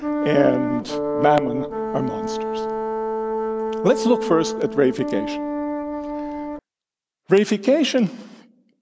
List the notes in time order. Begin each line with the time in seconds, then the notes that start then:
0.00 D4
0.87 D3
1.69 A3
4.96 D4